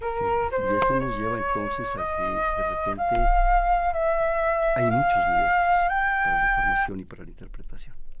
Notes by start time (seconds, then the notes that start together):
0.01 A#4
0.51 C5
0.99 C#5
1.96 D#5
2.97 F5
3.93 E5
4.90 F5
5.88 G5